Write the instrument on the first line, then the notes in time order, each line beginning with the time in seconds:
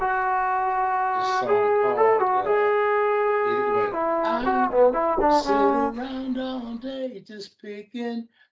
trombone
0.00 F#4
1.47 G#4
1.96 A4
2.20 F#4
2.45 G#4
3.92 E4
4.45 F#4
4.71 B3
4.93 E4
5.20 D4
5.43 C#4